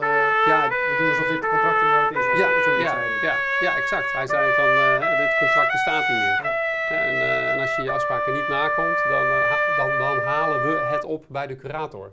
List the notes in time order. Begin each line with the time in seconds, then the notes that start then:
0.01 A4
0.70 B4
1.42 A4
2.14 B4
2.84 C#5
4.28 D5
5.01 E5
5.69 F#5
6.43 E5
7.87 D5